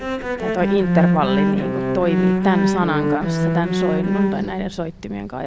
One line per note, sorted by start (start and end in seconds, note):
0.00 0.20 C4
0.22 0.38 B3
0.38 0.58 A3
0.60 0.80 G3
0.82 1.20 F3
1.20 1.60 G3
1.61 2.01 C3
2.02 2.41 F#3
2.41 2.81 G3
2.81 3.22 D3
3.22 3.62 E3
3.62 4.02 F#3
4.02 4.43 G3